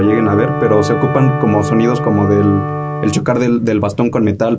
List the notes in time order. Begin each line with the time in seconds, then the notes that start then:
0.00 D3 F#4 A4 D5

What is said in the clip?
lleguen a ver, pero se ocupan como sonidos como del el chocar del, del bastón con metal,